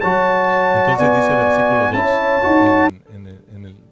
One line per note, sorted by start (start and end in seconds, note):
0.00 0.98 F#3
0.00 1.94 F#4
0.00 0.96 C#5
0.00 0.97 A5
0.96 1.93 B3
0.96 1.92 D5
0.96 1.93 G#5
1.93 2.41 C#4
1.93 2.41 E4
1.93 2.90 C#5
1.93 2.89 A5
2.41 2.90 D#4
2.41 2.90 F#4